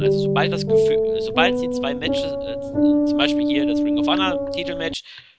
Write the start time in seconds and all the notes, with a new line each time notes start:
0.00 G3
0.67 A3
1.34 B3
2.06 C#4
2.74 D4
4.24 C#4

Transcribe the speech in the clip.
Also sobald das Gefühl, sobald sie zwei Matches, äh, zum Beispiel hier das Ring of Honor Titelmatch,